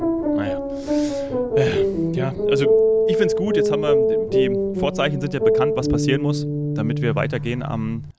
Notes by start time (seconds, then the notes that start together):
0.00 E4
0.22 D4
0.43 C#4
0.87 D4
1.08 C#4
1.31 B3
1.50 A3
1.73 G3
1.93 E3
2.14 F#3
2.37 G#3
2.62 A3
3.45 G#3
3.84 A3
4.31 G3
4.74 F#3
5.39 A3
5.81 D3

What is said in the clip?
Naja. Äh, ja, also ich finde es gut. Jetzt haben wir, die Vorzeichen sind ja bekannt, was passieren muss, damit wir weitergehen am,